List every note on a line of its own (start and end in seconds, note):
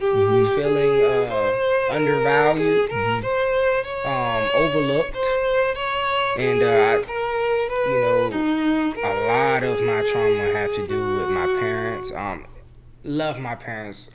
0.00 0.63 G4
0.63 1.27 G#4
1.29 1.92 C5
1.92 2.56 A#4
2.57 2.89 G#4
2.89 3.21 A#4
3.22 3.84 C5
3.84 5.11 C#5
5.14 5.74 C5
5.74 6.38 C#5
6.40 7.04 G#4
7.07 7.69 A#4
7.69 8.31 B4
8.31 8.95 D#4
8.95 9.59 A#4
9.60 10.88 G#4
10.88 12.15 F#4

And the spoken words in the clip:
Mm-hmm. feeling uh undervalued, Mm-hmm. um, overlooked, and uh, I, you know, a lot of my trauma have to do with my parents. Um, love my parents.